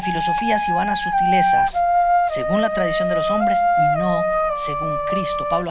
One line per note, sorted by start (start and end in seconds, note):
0.00 1.13 G#5
1.13 1.69 G5
1.73 2.29 F5
2.29 3.40 D#5
3.40 3.95 F5
3.95 4.50 D#5
4.50 5.63 D5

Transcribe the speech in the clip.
filosofías y vanas sutilezas, según la tradición de los hombres y no según Cristo. Pablo